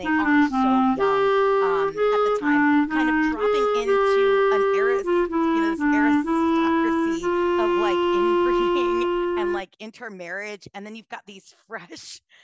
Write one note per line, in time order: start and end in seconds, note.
0.03 0.23 D#4
0.23 0.47 D4
0.50 0.97 C4
0.97 1.93 G4
1.93 2.40 G#4
2.40 2.86 D4
2.86 3.34 D#4
3.36 3.84 G#4
3.84 5.03 G4
5.03 5.27 F4
5.28 5.76 E4
5.76 6.23 D4
6.23 7.19 E4
7.20 9.60 F4